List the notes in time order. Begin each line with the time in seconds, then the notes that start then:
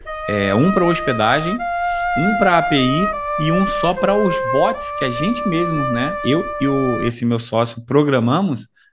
0.05 D#5
1.58 F5
2.76 D#5
3.12 D5
3.95 C5
4.73 D5